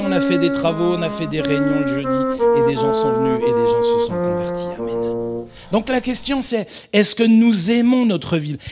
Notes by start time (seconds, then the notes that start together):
0.00 C#4
0.65 G#3
1.37 C#4
2.02 C4
2.38 A#3
2.74 A3
3.39 A#3
4.08 F3
4.75 A#2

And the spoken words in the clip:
On a fait des travaux, on a fait des réunions le jeudi et des gens sont venus et des gens se sont convertis. Amen. Donc la question c'est, est-ce que nous aimons notre ville?